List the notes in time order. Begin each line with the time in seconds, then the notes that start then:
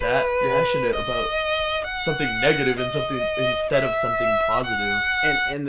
0.00 B4
0.92 D#5
1.84 F#5
2.77 D#5
3.72 E5
4.63 F#5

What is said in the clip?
that passionate yeah. about something negative and something instead of something positive. And and